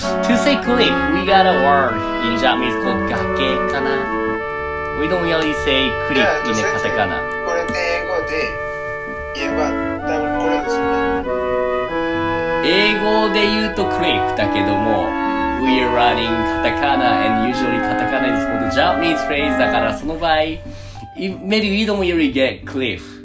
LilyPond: <<
  \new Staff \with { instrumentName = "flute" } { \time 4/4 \tempo 4 = 96 fis'4 cis''2 e''4 | cis''4 d''4 cis''4 d''4~ | d''1~ | d''2. e''4 |
fis''2 dis''4 gis''4~ | gis''2 fis''4 gis''4 | a''2 gis''4 fis''4 | gis''8 fis''8 e''2 dis''4 | }
  \new Staff \with { instrumentName = "oboe" } { \time 4/4 cis'4 gis'4 a'4 b'4 | a'1~ | a'1~ | a'1~ |
a'8 b'8 cis''4 b'2~ | b'1 | cis''4 b'2 cis''4 | gis'2 g'4 gis'4 | }
  \new Staff \with { instrumentName = "clarinet" } { \time 4/4 a4 cis'4 fis'4 e'4~ | e'4 fis'4 g'8 e'8 fis'4~ | fis'1~ | fis'2. e'4 |
d'4 cis'4 fis'4 e'4~ | e'2 fis'4 e'4~ | e'4 fis'4 e'2 | dis'4 cis'8 c'8 ais4 c'4 | }
  \new Staff \with { instrumentName = "bassoon" } { \time 4/4 fis4 f4 fis4 gis4 | a8 g8 fis4 a4 d4~ | d1~ | d2. cis'4 |
d'4 ais4 b4 e4~ | e4 e'4 dis'4 d'4 | cis'4 dis'4 e'4 cis'4 | c'4 cis'4 cis4 gis4 | }
>>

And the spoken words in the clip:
to say cliff, we got a word in Japanese called 崖かな We don't really say クリじゃあ、フ in a カタカナ。これで英語で言えば、多分これですよね。英語で言うとクリフだけども、We are running カタカナ and usually カタカナ is for the Japanese phrase だからその場合、い maybe we don't really get cliff,